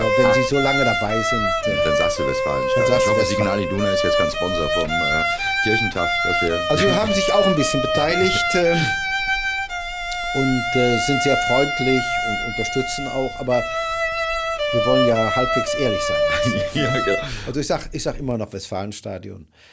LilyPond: \new Staff \with { instrumentName = "violin" } { \time 4/4 \tempo 4 = 111 c''4 f''4 e''4 d''4 | c''2. d''4 | dis''4 f''4 g''4 f''4 | dis''4 d''4 dis''4 f''4 |
g''2 f''2~ | f''1~ | f''4 e''2 d''4 | e''4 d''2 e''4 | }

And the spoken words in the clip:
Aber wenn Ah. Sie so lange dabei sind, äh, Dann sagst du Westfalenstadt. Sagst Ich hoffe, Westfalen. Signal Iduna ist jetzt kein Sponsor vom äh, Kirchentag, dass wir. Also haben sich auch ein bisschen beteiligt äh, und äh, sind sehr freundlich und unterstützen auch, aber wir wollen ja halbwegs ehrlich sein. Also, ja, genau. also ich sag, ich sag immer noch Westfalenstadion.